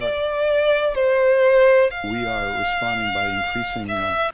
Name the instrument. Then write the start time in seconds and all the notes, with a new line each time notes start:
violin
0.00 D5
0.95 C5
1.90 F5
3.88 E5